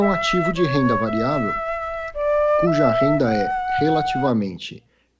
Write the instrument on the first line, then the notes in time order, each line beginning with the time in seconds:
flute
0.00 E5
0.55 C#5
1.05 E5
2.14 D5
2.66 E5
3.23 F#5